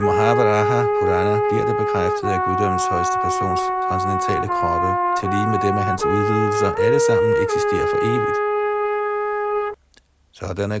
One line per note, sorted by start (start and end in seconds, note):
0.00 2.22 G#4
2.22 4.47 F#4
4.47 5.22 F4
5.23 5.98 F#4
6.00 6.75 G#4
6.75 7.48 A#4
7.48 9.73 G#4